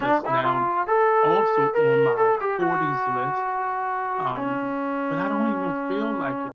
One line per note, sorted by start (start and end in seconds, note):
0.00 0.22 D4
0.25 0.43 E4
0.43 0.87 F4
0.87 1.74 A4
1.74 2.17 A#4
2.17 2.39 A4
2.40 2.60 G4
2.60 4.34 F#4
4.36 6.52 C#4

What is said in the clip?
that's now also on my 40s list. Um, but I don't even feel like it.